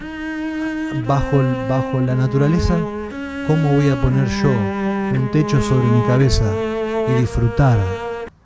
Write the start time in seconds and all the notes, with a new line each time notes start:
0.00 D#4
1.04 C4
2.08 G#3
3.10 C#4
4.11 G3
5.16 G#3
6.22 A3
7.23 A#3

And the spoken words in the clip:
bajo, bajo la naturaleza, ¿cómo voy a poner yo un techo sobre mi cabeza y disfrutar